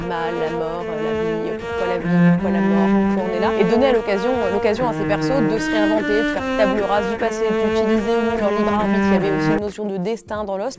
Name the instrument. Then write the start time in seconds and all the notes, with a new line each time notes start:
cello
0.00 A#3
0.79 A3
1.59 A#3
2.03 F3
2.39 G3
3.18 A3
3.95 A#3
4.80 D#3
5.57 D#4
6.00 D4
6.37 C4
6.79 A#3
7.21 A3
7.98 A#3
8.39 G#3
8.82 G3
9.21 D#3